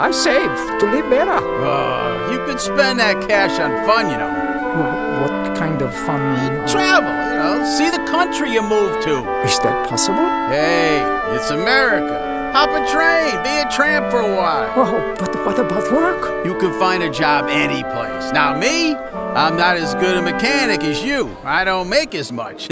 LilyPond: <<
  \new Staff \with { instrumentName = "flute" } { \time 4/4 \tempo 4 = 91 c''2. d''4~ | d''4 e''4 fis''2 | e''2 fis''4. g''8 | a''2 g''4 a''4 |
fis''4 e''4 fis''4 g''4 | fis''4 e''2 d''4~ | d''4 cis''4 d''4 e''4~ | e''4 d''4 b'4 a'4 | }
  \new Staff \with { instrumentName = "oboe" } { \time 4/4 g'4 a'8 b'8 c''2 | b'4 a'2 b'4~ | b'4 a'2.~ | a'4 cis''4 d''4 e''4 |
d''4. cis''8 d''2~ | d''2 cis''4 a'4~ | a'2 g'2~ | g'4 a'4 g'2 | }
  \new Staff \with { instrumentName = "clarinet" } { \time 4/4 e'2 g'4 a'4 | g'8 fis'8 e'4 d'2~ | d'4 cis'4 d'2 | e'4 a'4 g'8 fis'8 e'4 |
fis'8 g'8 a'2 g'4 | a'4 b'4 a'8 g'8 fis'4~ | fis'4 e'4 d'4 c'4~ | c'4 a4 b8 c'8 d'4 | }
  \new Staff \with { instrumentName = "bassoon" } { \time 4/4 c'8 b8 a4 e4 f4 | g4 cis'8 a8 d'8 cis'8 b8 a8 | g4 a4 d4 d'4 | cis'4 a4 b4 cis'4 |
d'4 a4 d'8 cis'8 b4 | a4 g4 a4 d4~ | d4 a4 b4 c'4~ | c'4 fis4 g4 d4 | }
>>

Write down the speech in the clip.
I save to live better. Uh, you could spend that cash on fun, you know. Wh- What kind of fun? uh, Travel, you know, see the country you move to. is that possible? Hey, it's America. Hop a train, be a tramp for a while. Oh, but what about work? You can find a job any place. Now, me, I'm not as good a mechanic as you. I don't make as much.